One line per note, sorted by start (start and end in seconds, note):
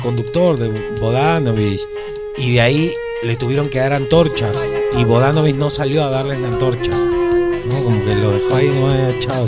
0.03 2.55 G#4
2.55 3.36 A#4
3.36 6.32 G#4
6.33 6.75 F#4
6.78 7.61 F4
7.61 9.30 F#4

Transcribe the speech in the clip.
conductor, de Bodanovich. Y de ahí le tuvieron que dar antorcha. Y Bodanovich no salió a darles la antorcha. No, como que lo dejó ahí, no, chao,